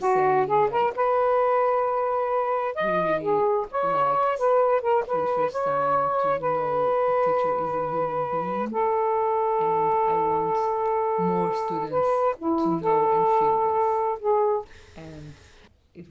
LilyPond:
\new Staff \with { instrumentName = "saxophone" } { \time 4/4 \tempo 4 = 131 fis'4 gis'8 ais'8 b'2~ | b'2 dis''4 gis'4 | cis''4. b'4 ais'8 b'4 | cis''2 b'2~ |
b'2. a'4~ | a'1~ | a'2 b'4 e'4 | a'2. gis'4 | }